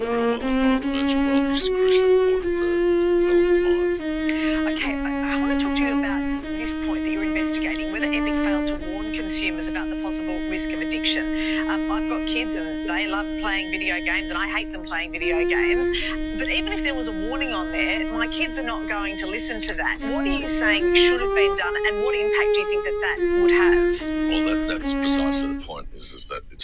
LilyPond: \new Staff \with { instrumentName = "viola" } { \time 4/4 \tempo 4 = 75 ais8 c'8 cis'4 fis'4 f'4~ | f'4 dis'4 cis'2 | dis'2 d'4 dis'4~ | dis'1~ |
dis'2. f'4 | dis'1~ | dis'4 cis'8 dis'8 f'8 g'8 gis'4~ | gis'4 f'4 dis'4 cis'4 | }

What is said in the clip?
the real world, not in the virtual world, which is crucially important for developing minds. Okay, I, I want to talk to you about this point that you're investigating whether Epic failed to warn consumers about the possible risk of addiction. Um, I've got kids and they love playing video games, and I hate them playing video games. But even if there was a warning on there, my kids are not going to listen to that. What are you saying should have been done, and what impact do you think that that would have? Well, that, that's precisely the point. Is is that it's